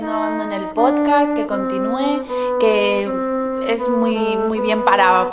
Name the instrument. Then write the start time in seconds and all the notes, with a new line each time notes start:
bassoon
0.00 D#4
0.75 D4
1.49 C4
2.26 B3
3.04 C4
3.77 B3
4.13 A3
4.54 B3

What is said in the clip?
no abandone el podcast, que continúe, que es muy, muy bien para,